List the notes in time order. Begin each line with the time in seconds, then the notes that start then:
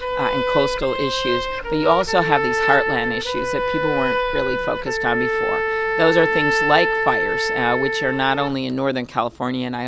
0.00 B4
0.81 C5
1.64 A#4
2.06 A4
3.24 B4
4.85 A4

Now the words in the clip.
uh, and coastal issues, but you also have these heartland issues that people weren't really focused on before. Those are things like fires, uh, which are not only in Northern California, and I